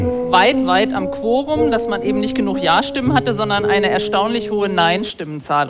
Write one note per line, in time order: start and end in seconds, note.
0.00 0.51 B3
0.51 0.97 C4
0.97 1.48 C#4
1.56 2.05 A#3
2.05 2.52 C4
2.52 3.03 C#4
3.05 3.56 C#3
3.57 5.10 G#3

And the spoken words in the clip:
weit, weit am Quorum, dass man eben nicht genug Ja-Stimmen hatte, sondern eine erstaunlich hohe Nein-Stimmenzahl.